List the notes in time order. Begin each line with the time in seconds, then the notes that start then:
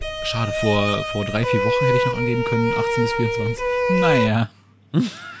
0.01 D#5
1.42 B4
2.13 A#4
3.57 B4